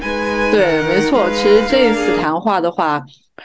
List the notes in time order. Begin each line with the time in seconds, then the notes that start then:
0.00 G#3 D#4 B4 G#5
0.56 D#3 A#4 F#5
1.13 G#3 B4 F5
1.69 A#3 D4 A#4
1.96 G#4